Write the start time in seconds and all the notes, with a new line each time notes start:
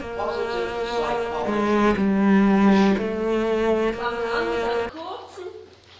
0.00 A#3
1.45 G#3
1.97 G3
2.97 A3
3.93 A#3